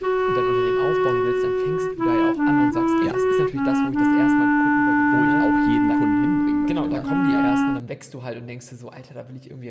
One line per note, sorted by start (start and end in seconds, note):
0.01 1.96 F#4
1.96 2.35 E4
2.35 2.71 D4
2.71 3.10 E4
3.10 3.49 F#4
3.52 3.91 C#4
3.91 7.02 D4
7.02 7.80 C#4